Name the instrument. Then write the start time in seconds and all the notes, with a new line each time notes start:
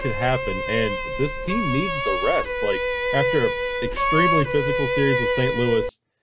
viola
0.00 C5
1.48 C#5
2.45 B4
3.95 C#5
4.44 B4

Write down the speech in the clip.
could happen, and this team needs the rest. Like after an extremely physical series with St. Louis,